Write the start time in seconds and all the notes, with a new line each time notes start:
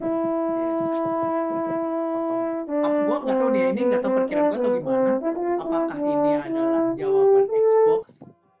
0.00 E4
2.67 D4
3.22 C4
3.75 B3
4.02 C4
4.29 D4
4.54 B3
4.83 C4
5.21 E4
5.35 F4
5.64 E4
5.91 D4
6.43 E4
6.97 G4
7.48 A4